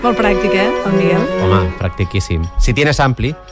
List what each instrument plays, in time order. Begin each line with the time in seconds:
0.00 cello B3, viola F#4, violin B4 D5
0.80 cello E3, viola G4
0.88 violin C#5
1.27 cello F#3, viola F#4, violin A#4